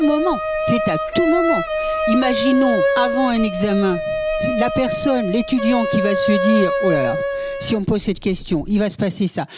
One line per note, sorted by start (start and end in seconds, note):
0.00 1.11 D#5
1.12 1.67 E5
1.67 2.22 D#5
2.22 3.33 C#5
3.35 5.57 D#5
5.57 7.79 C#5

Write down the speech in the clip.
moment. C'est à tout moment. Imaginons, avant un examen, la personne, l'étudiant qui va se dire, oh là là, si on me pose cette question, il va se passer ça.